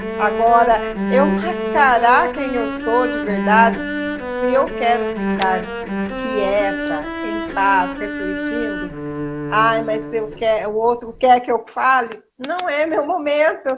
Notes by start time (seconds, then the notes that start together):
0.00 A3
0.47 B3
0.72 A3
0.95 G3
1.42 A3
1.90 B3
2.35 C#4
2.80 D4
3.27 G3
3.75 D4
4.19 B3
4.69 A3
5.16 G3
5.39 A3
5.63 A#3
5.87 G3
6.09 C4
6.57 D4
7.02 E4
7.52 C#4
7.96 D4
8.90 D3